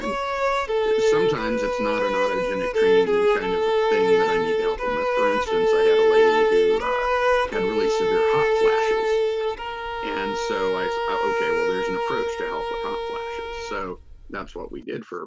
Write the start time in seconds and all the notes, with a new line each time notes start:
0.00 C#5
0.67 A4
1.37 B4
2.73 A4
3.06 G#4
3.40 A4
4.78 B4
5.45 A4
6.80 B4
7.52 A4
9.57 A#4